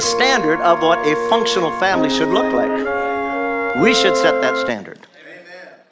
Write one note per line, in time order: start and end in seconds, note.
0.00 1.89 A#3
0.00 1.88 F4
0.00 1.90 A#4
0.00 1.89 C#5
1.90 2.82 C4
1.90 2.82 D#4
1.90 3.32 G#4
1.90 2.84 D#5
2.82 3.76 C#4
2.82 4.70 F5
3.32 3.77 A#4
3.77 4.70 A3
3.77 4.70 C4
3.77 4.70 C5